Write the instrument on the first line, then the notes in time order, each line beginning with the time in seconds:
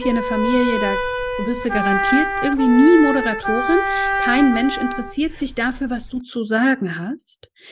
oboe
0.00 B4
1.68 G4
2.57 A4
3.43 G4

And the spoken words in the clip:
hier eine Familie, da wirst du garantiert irgendwie nie Moderatorin. Kein Mensch interessiert sich dafür, was du zu sagen hast.